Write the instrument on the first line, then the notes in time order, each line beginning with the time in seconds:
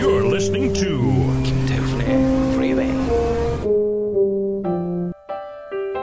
tuba
0.00 G3
1.00 C3
2.05 C4
3.07 A#3
3.63 G#3
4.12 G3
4.64 F3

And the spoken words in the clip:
You're listening to 김태훈의 Freeway.